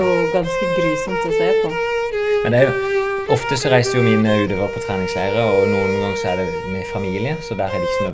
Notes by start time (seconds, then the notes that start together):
0.00 A#4
0.43 C5
1.07 A#4
1.28 A4
1.68 A#4
2.11 G#4
2.56 G4
3.27 A4
3.38 A#4
3.61 G#4
3.83 G4
4.25 C5
4.47 A#4
7.67 C5